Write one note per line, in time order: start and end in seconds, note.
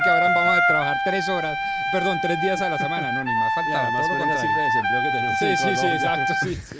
0.00 0.81 F5
0.81 3.24 G5
3.25 4.83 A5
4.83 6.45 G5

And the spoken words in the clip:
que ahora vamos a trabajar tres horas, perdón, tres días a la semana, no, ni más Y faltaba, además todo lo con contrario. cifra de desempleo que tenemos Sí, en sí, sí, exacto, sí.